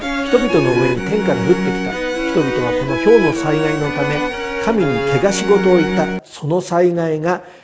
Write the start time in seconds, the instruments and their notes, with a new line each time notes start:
0.00 viola C#4, cello C#4, violin C#5 F5
0.26 viola D#4, violin F#5
0.48 cello C#3, viola F4, violin G#5
0.73 violin B4
0.95 cello F#3, viola C#4, violin A#4 F#5
1.91 cello B3, viola D#4, violin B4
2.13 cello C#4, viola E4
2.40 cello D#4, viola F#4
2.63 cello B3, viola D#4
2.86 cello E4, viola E4, violin G#5
3.32 cello A#3, violin C#5 F#5
3.84 cello B3, viola D4, violin B4
4.29 cello C#4, viola C#4, violin A#4
4.76 cello C#3, violin G#4 F5
5.23 cello F#3, violin A#4 F#5